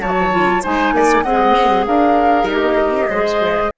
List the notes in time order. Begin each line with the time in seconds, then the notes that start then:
0.00 F#3 F#4 C#5 A5
0.31 F4
0.62 G#3 D#4 C5 G#5
0.92 A#3 D5
1.22 C4 G#4 D#5 F#5
1.86 D4 A#4 F5
2.44 D#4 G4 D#5
3.09 G#3 G#4 C5